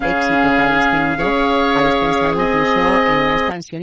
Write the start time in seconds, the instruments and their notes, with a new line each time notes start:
0.00 bassoon C#3, clarinet C#4, oboe G#4, flute F5
1.17 bassoon C#4, clarinet G#4, oboe C#5
2.34 bassoon C4, oboe D#5, flute G#5